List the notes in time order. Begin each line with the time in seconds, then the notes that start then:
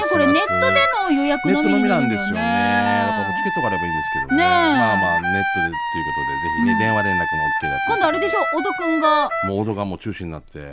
0.00 D5
0.46 E5
0.95 F#5
2.35 G#5
2.84 A5
4.27 F#5
4.74 A5
5.22 G5
5.71 A#5
6.66 A5
7.61 G5
8.08 E5
8.57 F#5
8.81 E5
9.03 D5
9.29 E5